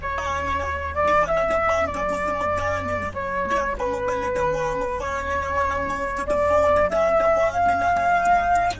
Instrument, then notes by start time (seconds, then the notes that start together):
flute
0.01 C#5
0.95 D5
1.26 E5
1.86 D5
3.13 C#5
3.78 B4
5.01 C#5
6.26 D5
6.89 E5
7.52 F5